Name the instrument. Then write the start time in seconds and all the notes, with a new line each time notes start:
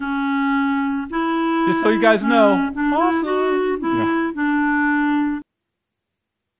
clarinet
0.00 C#4
1.10 E4
2.18 C#4
2.72 D4
2.97 E4
3.24 F#4
3.79 E4
4.33 D4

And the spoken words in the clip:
Just so you guys know, awesome. You know.